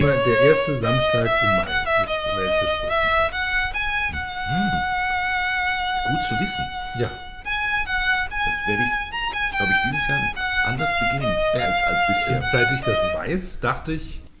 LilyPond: \new Staff \with { instrumentName = "violin" } { \time 4/4 \tempo 4 = 145 cis''2 dis''4 e''4 | fis''8 e''8 dis''2 e''4 | fis''4 gis''4 fis''2~ | fis''1~ |
fis''2 gis''4 fis''4 | gis''2 ais''8 gis''8 g''4 | gis''4 fis''4 f''4 dis''4 | f''2 fis''4 dis''4 | }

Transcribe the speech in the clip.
immer der erste Samstag im Mai ist Weltfischbrötchentag. Gut zu wissen. Ja, Das werde ich, glaube ich, dieses Jahr anders begehen Ja. als, als bisher. Seit ich das weiß, dachte ich,